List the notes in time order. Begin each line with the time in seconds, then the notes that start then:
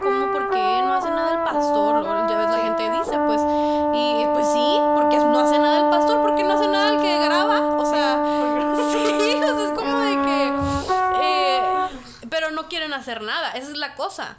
0.00 G4
0.50 F#4
1.02 E4
1.51 D4
2.03 E4
3.08 D4
9.81 C#4
10.88 F#4